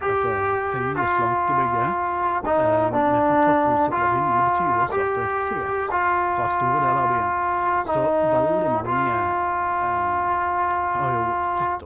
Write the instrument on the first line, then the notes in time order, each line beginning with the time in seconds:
trombone
0.01 G4
0.96 F4
2.45 D#4
2.92 D4
3.91 F4
4.91 G4
5.91 F4
7.86 D#4
8.85 F4